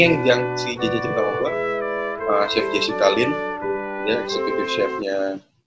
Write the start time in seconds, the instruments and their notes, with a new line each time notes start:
0.00 tuba B2, trombone D4, horn F#4, trumpet B4
0.75 tuba B3, trombone F#4, horn B4, trumpet D5
1.11 tuba A3
1.45 tuba G#3, trombone E4, trumpet E5
1.81 trumpet D5
2.18 tuba A3, horn A4, trumpet C5
2.56 tuba G3
2.87 tuba F#3, trombone D4, trumpet D5
3.60 tuba G3, horn G4, trumpet B4
4.29 tuba A3, trombone C4, trumpet C5
4.68 horn F#4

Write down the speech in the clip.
yang, yang si JJ cerita sama gue, eh, Chef Jessica Lin, dia executive chef-nya